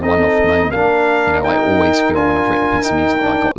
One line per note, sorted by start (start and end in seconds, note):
0.00 0.71 C4
0.00 0.72 D#4
0.00 0.70 A4
0.00 0.71 D#5
0.70 1.42 A#3
0.70 1.43 D4
0.70 3.51 A#4
0.70 1.41 F5
1.42 2.13 D#4
1.42 2.14 D#4
1.42 2.14 G5
2.14 2.84 D4
2.14 2.82 F4
2.14 2.84 G#5
2.82 3.18 D#4
2.82 3.51 D#4
2.82 3.51 G5
3.18 3.51 D4